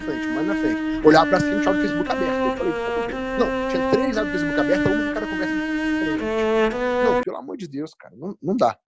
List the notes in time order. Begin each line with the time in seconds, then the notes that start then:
0.00 D#4
1.04 D4
2.05 C4
2.57 A#3
3.12 C4
4.14 D4
5.15 D#4
6.19 A3
6.71 B3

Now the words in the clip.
frente, mais na frente. Olhar para cima tinha o Facebook aberto. Eu falei, pô, não, tinha três abas do Facebook abertas, uma com cada conversa diferente. Não, pelo amor de Deus, cara, não, não dá.